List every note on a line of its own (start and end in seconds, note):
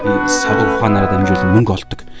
0.00 0.40 B3
0.00 0.39 D4
0.00 0.83 F#4
0.00 1.60 B4
0.39 0.78 A3
0.39 0.79 C#4
0.78 1.18 G#3
0.78 1.22 E4
0.85 1.60 B3
1.21 1.60 F#3
1.21 1.60 F#4